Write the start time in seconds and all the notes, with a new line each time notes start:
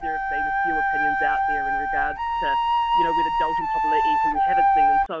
0.00 G5
2.16 A#5
3.61 A5
4.33 G5